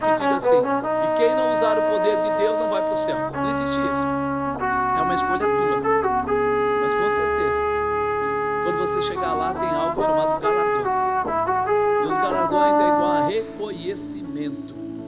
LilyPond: \new Staff \with { instrumentName = "trombone" } { \time 4/4 \tempo 4 = 144 dis'8 cis'8 b8 cis'8 dis'2~ | dis'1 | cis'2. fis'4~ | fis'4 gis'4 a'8 fis'8 gis'4~ |
gis'1~ | gis'2 fis'4 e'4 | dis'4 gis'4 fis'4 e'8 fis'8 | gis'4 fis'8 e'8 d'2 | }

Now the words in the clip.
que diga assim: e quem não usar o poder de Deus não vai para o céu. Não existe isso. É uma escolha tua. Mas com certeza, quando você chegar lá, tem algo chamado galardões. E os galardões é igual a reconhecimento.